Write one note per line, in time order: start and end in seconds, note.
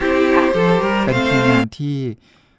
0.00 0.52 C4
0.00 0.53 E4
0.00 0.54 G4
0.00 1.11 C5
0.53 0.81 F3
0.53 1.08 G4
0.53 0.81 A4
0.81 1.08 G3
0.81 1.08 A#4
1.08 1.64 A3
1.08 1.64 C4
1.08 1.64 C5
1.08 1.64 F5